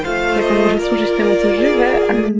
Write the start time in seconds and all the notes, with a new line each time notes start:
0.00 A3 F4 C5 F5
0.40 D#5
0.77 A#3 A#4 D5
1.56 G#4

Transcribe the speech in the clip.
jak on może służyć temu, co żywe, ale Mhm.